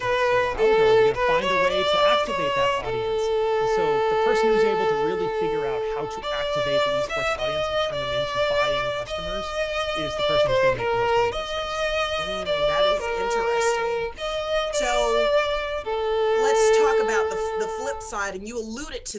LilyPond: \new Staff \with { instrumentName = "violin" } { \time 4/4 \tempo 4 = 106 b'4 a'4 b'8 cis''8 d''4 | cis''4 a'2.~ | a'2. d''4~ | d''8 e''8 dis''4 d''2 |
dis''2 d''8 c''8 ais'4 | dis''2 d''4 ais'4~ | ais'4 dis''4 d''2 | a'1 | }